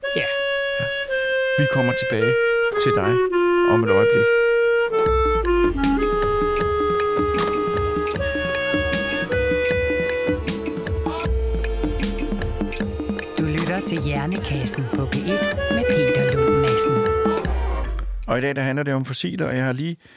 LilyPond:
\new Staff \with { instrumentName = "clarinet" } { \time 4/4 \tempo 4 = 110 cis''2 c''2 | ais'4 gis'8 fis'8 f'4 ais'4~ | ais'4 a'4 f'8 cis'8 gis'4~ | gis'2. cis''4~ |
cis''4 b'2 a'4~ | a'1~ | a'1 | d''8 cis''8 b'4 a'2 | }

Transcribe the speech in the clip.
Ja. ja. Vi kommer tilbage til dig om et øjeblik. Lytter til Hjernekassen på P1 med Peter Lund Madsen. Og i dag der handler det om fossiler, og jeg har lige